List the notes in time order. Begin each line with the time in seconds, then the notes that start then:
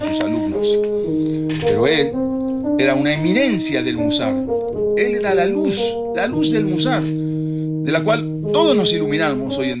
0.00 D#4
0.53 G#3
1.04 D#3
1.61 A#3
2.12 C4
2.63 D4
3.15 D#4
3.97 D4
4.20 C4
4.47 A#3
4.74 G#3
5.27 G3
5.77 A#3
6.32 D#3
8.42 G#3
9.47 C#4